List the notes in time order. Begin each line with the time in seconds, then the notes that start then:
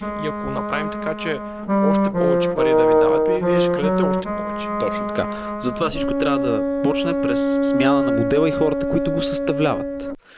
0.00 G#3
1.67 G3
2.13 F3
2.55 D#3
3.40 F3
3.80 F#3
4.24 G#3
5.92 C#4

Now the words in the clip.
и ако направим така, че още повече пари да ви дават, ми вие ще крадете още повече. Точно така. Затова всичко трябва да почне през смяна на модела и хората, които го съставляват.